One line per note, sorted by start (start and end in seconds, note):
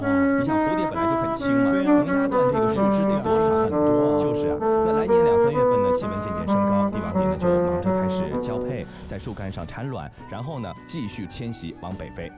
0.00 0.46 C#4
0.46 0.92 D#4
0.94 1.39 E4
1.39 1.84 C#4
1.84 2.05 D4
2.05 2.28 C#4
2.30 2.52 B3
2.52 2.75 A3
2.75 3.21 G3
3.23 3.68 A3
3.68 4.58 D3
4.58 5.05 A3
5.07 5.52 A#3
5.52 5.98 B3
6.00 6.45 G#3
6.45 6.91 G3
6.91 7.12 G#3
7.12 7.36 F#3
7.40 7.83 F3
7.83 8.28 F#3
8.28 8.75 B2